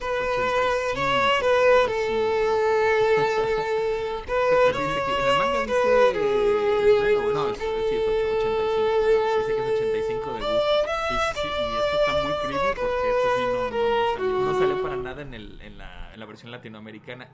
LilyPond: \new Staff \with { instrumentName = "violin" } { \time 4/4 \tempo 4 = 127 b'2 cis''4 b'4 | a'1~ | a'4 b'4 cis''2 | b'4 gis'2. |
a'1~ | a'2 d''4 e''4 | d''2~ d''8 cis''8 b'4~ | b'4 ais'4 fis'2 | }